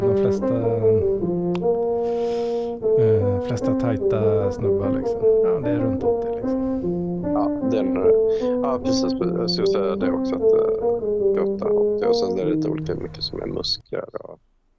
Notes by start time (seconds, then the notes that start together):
0.00 G3
0.41 C4
0.61 A#3
0.79 A3
1.00 G3
1.20 F3
1.60 A#3
2.82 A3
3.19 B3
3.61 C4
3.99 G3
4.20 A3
4.41 B3
4.61 G3
4.81 C4
5.02 A#3
5.19 A3
5.63 D4
5.78 C4
6.01 A#3
6.42 C4
6.82 F3
7.22 D4
7.60 C4
8.01 A3
8.40 B3
8.83 C4
9.19 F3
9.59 G3
10.00 C4
10.39 A3
10.80 A#3
11.00 G#3
11.19 G3
11.62 G#3
12.01 A#3
12.40 D#3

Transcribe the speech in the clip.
De flesta Uh, flesta tajta snubbar liksom. Ja, det är runt 80 liksom. Ja, det är nog det. Ja, precis. Jag skulle säga det också. att uh, 88, 80 och sen är det lite olika mycket som är muskler och,